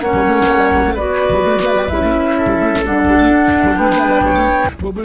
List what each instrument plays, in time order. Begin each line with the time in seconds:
0.00 bassoon A#3, clarinet C#4, oboe C#5, flute F#5
0.94 bassoon B3, clarinet F#4, oboe B4, flute D5
1.88 bassoon C#4, clarinet E4, flute E5
2.37 oboe A4
2.81 clarinet D4, bassoon D4, flute F#5
3.76 bassoon B3, oboe B4, flute G5
4.24 oboe C#5